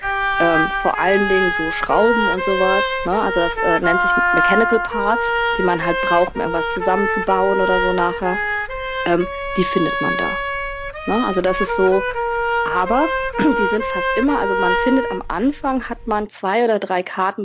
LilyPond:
\new Staff \with { instrumentName = "oboe" } { \time 4/4 \tempo 4 = 126 g'2 gis'2 | ais'4 c''4. ais'4 a'8 | f'2~ f'16 ais'4.~ ais'16~ | ais'16 c''4 ais'4 a'4 ais'8.~ |
ais'4~ ais'16 gis'4 c''4 cis''8.~ | cis''2. dis''4 | cis''8 ais'8 b'8 ais'4. c''4 | ais'4 c''4 ais'2 | }